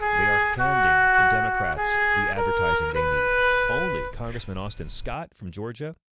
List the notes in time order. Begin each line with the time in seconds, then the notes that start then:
0.00 G#4
0.57 F#4
1.76 G#4
2.36 A#4
2.94 B4